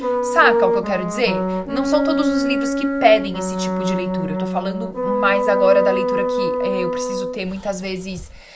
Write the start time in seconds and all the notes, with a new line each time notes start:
0.00 B3
0.40 A#3
0.81 G#3
1.24 F#3
1.65 C#4
3.33 F#3
4.93 B3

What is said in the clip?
Saca o que eu quero dizer? Não são todos os livros que pedem esse tipo de leitura. Eu tô falando mais agora da leitura que é, eu preciso ter muitas vezes